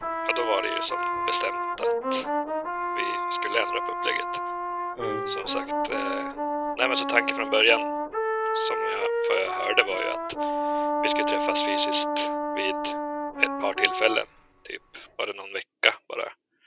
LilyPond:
\new Staff \with { instrumentName = "trombone" } { \time 4/4 \tempo 4 = 135 e'2 f'2 | ais8 c'8 d'8 dis'8 f'2~ | f'2.~ f'16 g'8.~ | g'16 cis'8 d'8 cis'4 d'4 cis'8.~ |
cis'4~ cis'16 d'4 a'4.~ a'16~ | a'16 ais'4 fis'4 e'4 d'8.~ | d'1~ | d'2 cis'4 fis'4 | }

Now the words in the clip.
ja, då var det ju som bestämt att vi skulle ändra på upplägget. Mm. Som sagt, eh, nej, men så tanken från början som jag, för jag hörde var ju att vi skulle träffas fysiskt vid ett par tillfällen, typ var det någon vecka bara,